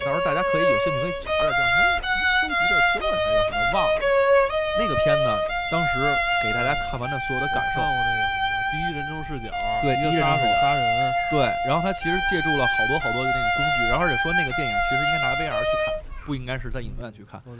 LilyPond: \new Staff \with { instrumentName = "violin" } { \time 4/4 \tempo 4 = 120 cis''2~ cis''8 dis''8 f''4 | fis''4 f''4 dis''4 f''8 dis''8 | cis''4 dis''2 f''4~ | f''2 g''2~ |
g''2. f''4~ | f''1 | g''2 f''2 | g''4 f''2 dis''4 | }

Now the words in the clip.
到时候大家可以有兴趣可以去查查，叫什么什么消极的 joy 还是叫什么忘了。那个片子当时给大家看完的所有的感受，过那个好像第一人称视角，对一个杀手第一人称视角杀人，对，然后他其实借助了好多好多的那个工具，然后而且说那个电影其实应该拿 VR 去看，不应该是在影院去看。